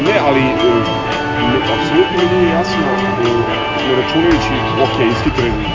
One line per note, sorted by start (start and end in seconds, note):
0.00 1.05 C#4
0.00 1.06 E4
0.00 2.11 A4
0.00 1.05 E5
1.05 2.10 D4
1.05 1.59 D4
1.05 1.58 F#5
1.58 2.09 E4
1.58 2.11 G5
2.09 2.63 F#3
2.09 3.14 F#4
2.09 4.20 D5
2.09 3.15 A5
2.64 3.16 G3
3.15 5.26 A3
3.15 3.69 E4
3.15 5.26 G5
3.69 4.21 D4
4.20 5.26 E4
4.20 5.25 C#5